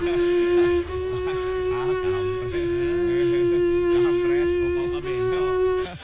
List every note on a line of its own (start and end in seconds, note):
0.00 0.83 F4
0.88 2.51 F#4
2.51 5.01 F4
5.03 5.85 F#4